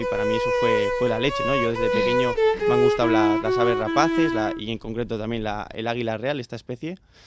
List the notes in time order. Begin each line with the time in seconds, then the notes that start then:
0.00 B4
1.28 C#5
1.74 B4
2.35 A4
2.59 G#4
3.01 E4
3.44 F#4
3.85 E4